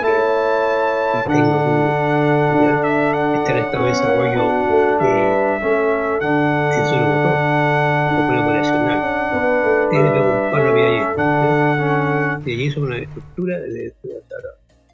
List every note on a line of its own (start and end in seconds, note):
0.00 1.24 A3
0.00 1.25 E4
0.00 1.29 C#5
0.00 1.28 A5
1.26 2.49 D3
1.26 3.72 D4
1.26 3.75 A4
1.26 2.83 F#5
2.51 3.44 D4
2.83 3.12 E5
3.12 4.98 F#5
3.46 3.77 C#4
3.72 4.05 B3
3.72 4.34 C#4
3.72 4.37 C#5
4.05 4.34 A#3
4.34 4.65 B3
4.34 5.60 D4
4.34 4.99 F#4
4.69 4.99 A3
4.99 5.61 G3
4.99 5.60 B4
4.99 6.20 E5
5.60 6.21 A3
5.60 6.22 C#4
5.60 9.30 A4
6.20 8.07 D3
6.20 10.55 D4
6.20 9.91 F#5
8.07 9.00 D4
9.00 9.31 C#4
9.30 9.63 B3
9.30 10.54 B4
9.63 9.92 A3
9.92 10.52 G3
9.92 11.17 E5
10.52 11.14 A3
10.52 11.15 C#4
10.52 12.42 A4
11.15 12.40 D3
11.15 11.77 D4
11.15 12.40 F#5
11.78 12.40 C#4